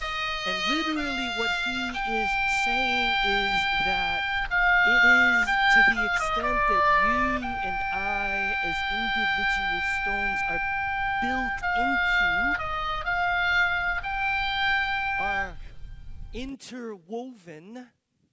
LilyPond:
\new Staff \with { instrumentName = "oboe" } { \time 4/4 \tempo 4 = 124 dis''2 f''2 | g''1~ | g''4~ g''16 f''2 g''8.~ | g''16 f''8 dis''8 d''2 g''8.~ |
g''1~ | g''1 | f''2 dis''4 f''4~ | f''4 g''2. | }